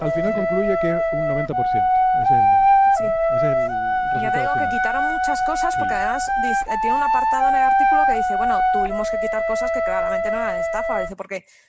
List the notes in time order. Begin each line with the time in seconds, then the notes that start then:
0.00 E5
1.49 F#5
2.24 G5
2.96 E5
3.68 F#5
6.26 G5
6.67 A5
7.39 G5
8.13 F#5
8.88 E5